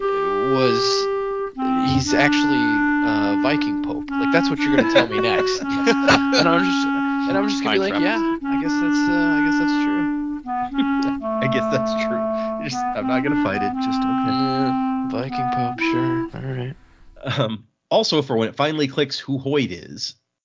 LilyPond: \new Staff \with { instrumentName = "clarinet" } { \time 4/4 \tempo 4 = 118 g'2. c'4 | d'1 | cis'4 d'8 e'8 fis'4 cis'4~ | cis'2.~ cis'8 d'8 |
e'8 cis'8 d'2.~ | d'8 b8 cis'4 a2~ | a4 b8 c'8 d'8 b8 c'4~ | c'2 b4 e'4 | }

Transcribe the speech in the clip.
was he's actually uh Viking Pope. Like that's what you're gonna tell me next. and I'm just and I'm just gonna be Time like, travel. yeah, I guess that's uh I guess that's true. I guess that's true. Just I'm not gonna fight it. Just okay. Yeah, Viking Pope, sure. All right. Um, also, for when it finally clicks who Hoid is,